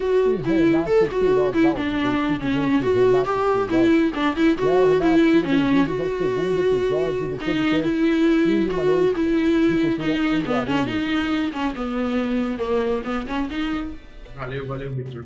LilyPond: \new Staff \with { instrumentName = "viola" } { \time 4/4 \tempo 4 = 138 fis'4 e'4 a'8 fis'4 e'8 | d'4. cis'4 fis'4 g'8~ | g'8 e'4 d'8 e'8 fis'4 e'8~ | e'8 cis'4 fis'2~ fis'8~ |
fis'4 dis'4 e'2 | fis'4 e'2 dis'4 | b8 cis'8 dis'4. cis'8 b4~ | b4 ais4 b8 cis'8 dis'4 | }